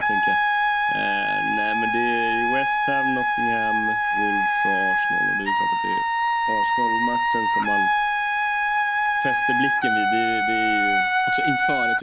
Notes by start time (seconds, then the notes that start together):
0.00 G#5
5.45 A#5
7.64 G#5
9.81 F#5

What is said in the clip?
tänker jag. Eh, nej men det är West Ham, Nottingham, Wolves och Arsenal och det är klart att det är Arsenal-matchen som man fäster blicken vid. Det, det, är ju... Också inför ett